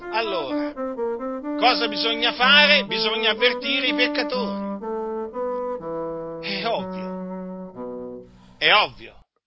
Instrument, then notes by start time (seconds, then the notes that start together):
bassoon
0.00 F4
0.22 E4
0.48 D4
0.75 C4
0.96 A#3
1.17 C4
1.41 D4
2.41 G3
2.87 A3
3.37 B3
3.60 C#4
3.84 D4
4.33 G3
4.80 A3
5.32 B3
5.78 E3
6.76 F#3
7.72 B2